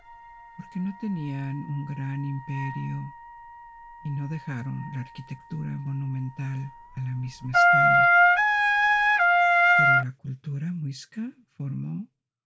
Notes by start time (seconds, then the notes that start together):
0.00 A#5
7.53 F5
8.36 G#5
9.19 F5